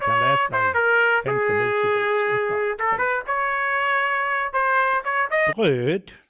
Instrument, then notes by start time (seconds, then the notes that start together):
trumpet
0.00 C#5
0.52 C5
0.74 A#4
1.27 G#4
2.78 A4
2.98 B4
3.27 C#5
4.53 C5
5.04 C#5
5.30 D#5